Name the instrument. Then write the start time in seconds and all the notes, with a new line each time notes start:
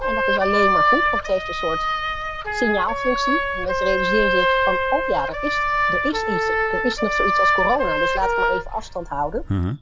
oboe
0.00 C5
0.40 D5
1.24 D#5
2.44 G#4
2.87 C#5
3.68 C5
5.32 D5
6.12 A4
6.97 D5
7.78 C5
8.21 A#4